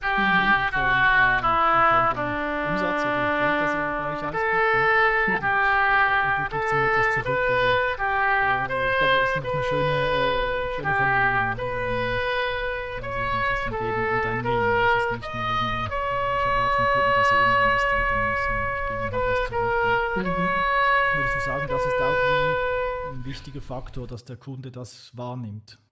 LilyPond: \new Staff \with { instrumentName = "oboe" } { \time 4/4 \tempo 4 = 83 g'4 fis'4 e'4 d'4~ | d'2 a'4. g'8~ | g'4 a'4 b'4 g'4 | c''4 b'2 g'4 |
b'2 cis''4 a'4 | ais'4 dis''4 cis''2~ | cis''2~ cis''8 b'8 ais'4 | cis''2 b'2 | }